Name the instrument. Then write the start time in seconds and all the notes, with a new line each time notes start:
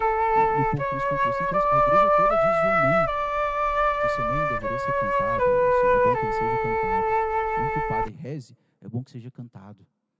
flute
0.00 A4
0.78 C#5
1.53 D5
2.29 E5
3.07 D5
4.62 C#5
5.38 B4
6.14 A4